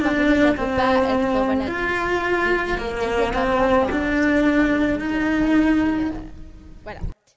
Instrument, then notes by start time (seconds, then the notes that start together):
cello
0.00 D4
0.57 C4
1.67 F4
2.78 A#3
3.33 C4
3.90 D4
4.99 D#4